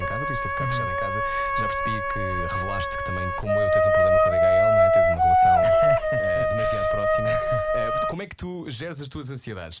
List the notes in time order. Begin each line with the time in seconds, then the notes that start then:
0.00 C#5
3.45 D#5
4.29 E5
5.16 F#5
5.56 E5
6.00 D#5